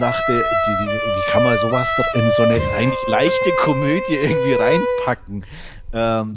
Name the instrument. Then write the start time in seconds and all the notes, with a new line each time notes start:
violin
0.00 E5
0.86 D5
1.71 E5
2.13 D5
2.57 C5
4.26 B4